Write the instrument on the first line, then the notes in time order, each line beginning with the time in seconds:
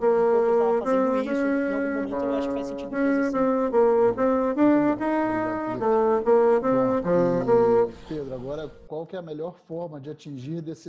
bassoon
0.00 A#3
0.83 C4
1.24 C#4
2.10 C#3
2.90 C#4
3.32 C4
3.71 A#3
4.16 C4
4.55 D4
4.99 D#4
5.79 A3
6.25 A#3
6.61 C4
7.03 F3
7.45 A#3